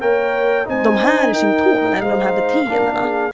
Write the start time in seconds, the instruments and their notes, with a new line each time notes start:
0.00 tuba A#3, trombone A#4, horn C#5, trumpet G5
0.65 tuba C4, trombone D#4, horn C5, trumpet G#5
1.00 tuba D4
1.32 tuba D#4, horn A#4, trumpet G5
2.00 tuba G#3, horn C5, trumpet F5
2.66 tuba A#3, trombone D4, horn A#4
3.00 horn G#4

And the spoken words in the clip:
de här symptomen eller de här beteendena